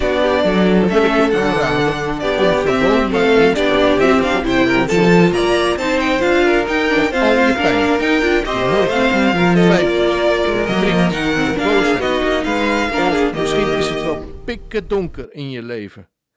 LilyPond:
<<
  \new Staff \with { instrumentName = "violin" } { \time 4/4 \tempo 4 = 135 d''2 e''4 fis''4~ | fis''4 d''4 e''4 f''4 | d''4 e''8 f''8 g''4 a''4 | ais''4 a''8 g''8 f''4 g''4 |
f''2 g''4 dis''4 | f''4. dis''8 d''2 | dis''4 fis''4 f''4 dis''4 | f''2 dis''2 | }
  \new Staff \with { instrumentName = "violin" } { \time 4/4 fis'8 g'8 a'2.~ | a'4 g'2 a'4 | g'2 c''8 ais'8 a'4 | d''4 c''4. ais'4. |
c''4 ais'2 c''4~ | c''4 ais'8 a'8 ais'2~ | ais'2~ ais'8 gis'8 fis'4 | b'4 ais'8 gis'8 g'2 | }
  \new Staff \with { instrumentName = "viola" } { \time 4/4 d'2 cis'4 d'4~ | d'2 c'2 | d'4 c'8 d'8 e'4 f'4~ | f'4 dis'4 f'4 dis'8 d'8 |
c'4 d'4 dis'8 f'8 g'4 | c'4 f'2. | ais4 dis'8 c'8 d'4 dis'4~ | dis'4 d'4 ais2 | }
  \new Staff \with { instrumentName = "cello" } { \time 4/4 b4 fis4 a4 d4~ | d4 b4 c'4 a4 | b4 c'4 c4 f4 | ais4 c'4 d'4 dis'4 |
f'4 ais4 dis'8 d'8 c'8 ais8 | a8 g8 f4 ais4. gis8 | fis8 f8 dis4 ais4 b8 ais8 | gis4 ais4 dis2 | }
>>